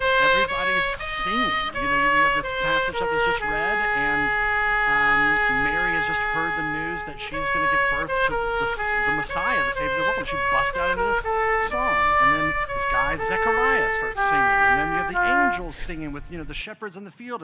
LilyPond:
\new Staff \with { instrumentName = "oboe" } { \time 4/4 \tempo 4 = 123 c''4 cis''4 dis''4. cis''8~ | cis''4 c''4 ais'4 gis'4~ | gis'1~ | gis'2. cis''4~ |
cis''8 c''8 ais'4 gis'4 cis''4 | c''4 cis''4 c''8 ais'8 a'4 | d''2 cis''4 a'4~ | a'4 g'2 f'4 | }